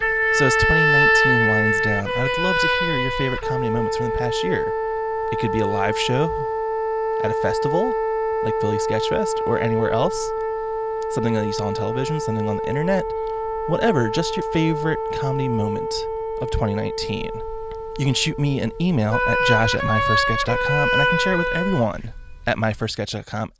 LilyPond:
\new Staff \with { instrumentName = "oboe" } { \time 4/4 \tempo 4 = 88 a'2. b'4~ | b'4 a'2.~ | a'1~ | a'1~ |
a'1~ | a'1~ | a'1 | b'4 cis''4 b'2 | }